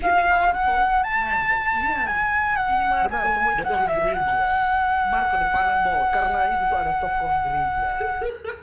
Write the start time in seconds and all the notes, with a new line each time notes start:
0.02 F5
0.52 F#5
1.03 A5
2.06 G#5
2.56 F#5
3.10 G#5
3.63 F#5
3.87 E5
4.13 F#5